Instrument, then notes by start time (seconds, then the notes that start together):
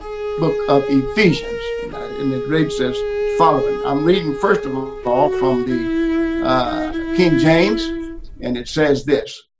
viola
0.00 G#4
1.27 A#4
1.92 G#4
5.04 F#4
5.68 E4
6.64 D#4
6.92 E4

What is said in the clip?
book of Ephesians. And, uh, and it reads as following. I'm reading first of all from the uh, King James, and it says this,